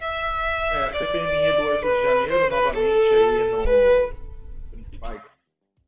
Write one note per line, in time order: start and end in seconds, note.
0.00 0.92 E5
0.92 1.82 D5
1.82 2.28 B4
2.28 2.50 C5
2.50 2.73 B4
2.74 3.65 A4
3.65 4.11 B4